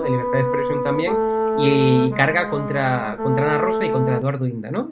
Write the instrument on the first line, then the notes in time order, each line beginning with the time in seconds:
bassoon
0.00 B3
1.04 A3
2.09 G#3
3.16 A3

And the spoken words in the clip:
De libertad de expresión también, y, y carga contra, contra Ana Rosa y contra Eduardo Inda, ¿no?